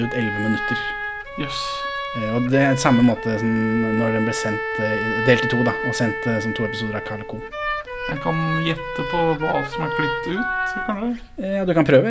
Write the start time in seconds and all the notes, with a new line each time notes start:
0.00 G#4
1.24 C#5
2.51 B4
3.14 A4
7.51 D5
7.86 B4
8.14 C#5
8.76 B4
9.39 A#4
9.53 G#4
9.71 A#4
10.34 F#4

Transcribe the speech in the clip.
ut 11 minutter. Jøss. Yes. Og det er samme måte som når den ble sendt eh, delt i to, da, og sendt eh, som to episoder av Carl Co. Jeg kan gjette på hva som er klippet ut, kanskje? du? Ja, du kan prøve.